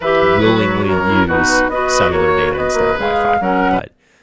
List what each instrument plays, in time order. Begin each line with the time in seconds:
0.00 bassoon E3, clarinet G4, oboe B4, flute E5
0.40 bassoon F#3, clarinet F#4, flute C#5
0.86 bassoon F#2, oboe A#4
1.05 clarinet E4
1.27 bassoon B2, clarinet D#4, oboe F#4, flute B4
1.68 bassoon B3, clarinet F#4, oboe B4, flute D#5
2.10 bassoon A#3, flute C#5, oboe C#5
2.52 bassoon B3, oboe B4, flute D#5
2.73 bassoon A#3
2.96 bassoon G#3, clarinet G#4, flute F5
3.40 bassoon F#3, clarinet C#4, oboe A#4, flute F#5
3.71 oboe B4